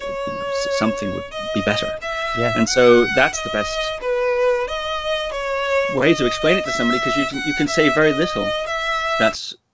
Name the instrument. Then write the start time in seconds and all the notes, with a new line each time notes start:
violin
0.00 C#5
1.31 D#5
2.02 E5
2.66 F#5
3.33 D#5
4.01 B4
4.67 D#5
5.32 C#5
6.02 D#5
6.65 E5
7.32 F#5
7.67 E5
8.01 D#5
8.66 E5